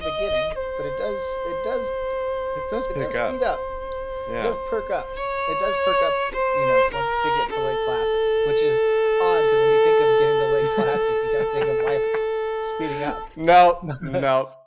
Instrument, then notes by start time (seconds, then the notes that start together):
violin
0.00 D#5
0.55 C5
5.16 C#5
6.33 C5
6.91 A#4
7.50 A4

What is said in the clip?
beginning, but it does it does It does it pick does up. speed up. It Yeah. does perk up. It does perk up, you know, once they get to Lake Placid, which is odd because when you think of getting to Lake Placid, you don't think of life speeding up. No, no.